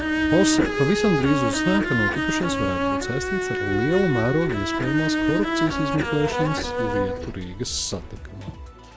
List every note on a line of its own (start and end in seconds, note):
0.00 0.60 D#4
0.65 1.24 G#4
1.24 1.53 C#4
1.53 1.83 D#4
1.84 2.14 F4
2.14 2.42 D#4
2.42 3.00 C#4
3.00 4.50 F#4
4.52 4.82 E4
4.83 5.43 D#4
5.43 5.69 E4
5.69 5.99 C#4
6.01 6.31 A#3
6.31 6.46 B3
6.46 6.61 C#4
6.61 7.21 B3